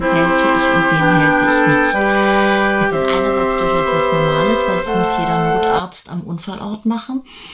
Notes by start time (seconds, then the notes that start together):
0.00 C4 E4 G4 C5
0.97 B3 D4 G5
1.46 A4
1.92 G3 G4 B4
2.91 C4 C5 E5
3.84 B3
4.84 A3 A4 F#5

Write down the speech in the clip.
helfe ich und wem helfe ich nicht. Es ist einerseits durchaus was Normales, weil es muss jeder Notarzt am Unfallort machen.